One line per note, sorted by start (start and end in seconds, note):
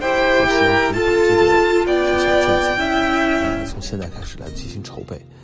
0.00 0.93 E4
0.00 0.93 G4
0.00 0.46 C5
0.00 0.93 G5
0.49 0.94 A#4
0.93 2.77 F4
0.93 1.85 F4
0.93 1.86 A4
0.93 1.85 A5
1.85 2.77 B3
1.85 2.78 D5
1.85 3.71 G5
2.77 3.69 C#4
2.77 3.69 E4
2.77 3.71 E5